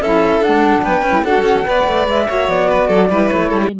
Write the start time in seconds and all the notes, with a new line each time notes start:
0.00 C#4 E4 A4 E5
0.41 D4 F#5
0.82 B3 B4 G5
1.01 C#4
1.08 E4
1.24 D4 F#4 A4 F#5
1.42 C#4
1.64 B3 B4 D5
1.87 A3
2.07 G#3 E5
2.27 A#3 F#4 C#5
2.48 B3 D5
2.69 B4
2.87 F#3 A4
3.09 G3 E4 B4
3.28 A3 C#5
3.49 G3 A4
3.63 G4